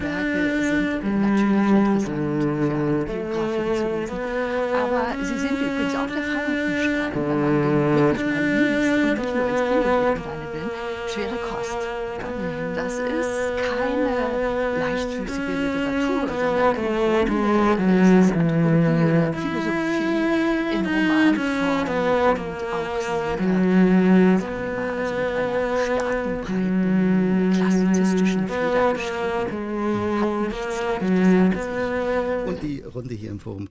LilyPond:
\new Staff \with { instrumentName = "cello" } { \time 4/4 \tempo 4 = 59 d'4 g4 d4 a4 | b4 cis'4 d'4 d4 | d'4 b4 ais2 | b2. cis'4 |
b8 a8 gis8 fis8 e4 e'4~ | e'8 dis'8 cis'8 b8 ais4 fis4 | b2 fis2 | b8 ais8 gis4 ais8 fis8 b4 | }